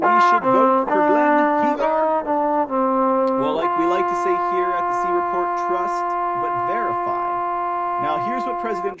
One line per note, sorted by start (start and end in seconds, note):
0.02 0.42 F4
0.42 0.86 C4
0.88 1.78 D4
1.80 2.24 D#4
2.24 2.67 D4
2.67 3.57 C4
3.60 8.94 F4